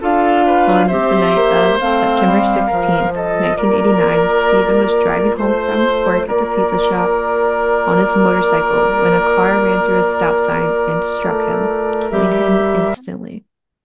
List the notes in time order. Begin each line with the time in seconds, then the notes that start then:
0.00 D4 F4 A4 F5
0.46 B4
0.86 C4 G4 C5 E5
1.34 A#3
1.79 A3 C4 F5
2.25 G3
2.66 F3 F4 A#4
3.14 A4 D#5
3.57 A#3 A#4 D5
5.37 A3 C5
6.27 A#3 A#4 D5
11.22 A3
12.09 G3 G4 E5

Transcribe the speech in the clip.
on the night of September 16th, 1989, Steven was driving home from work at the pizza shop on his motorcycle when a car ran through a stop sign and struck him, killing him instantly.